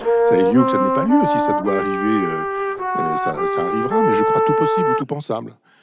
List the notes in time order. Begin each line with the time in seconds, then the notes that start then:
0.00 A#3
0.54 C4
1.08 D4
1.65 G4
2.78 F#4
3.36 G4
3.90 A4